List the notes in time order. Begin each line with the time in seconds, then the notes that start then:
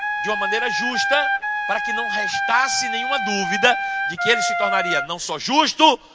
0.00 G#5
0.93 G5
1.41 G#5
2.32 G5
4.17 F5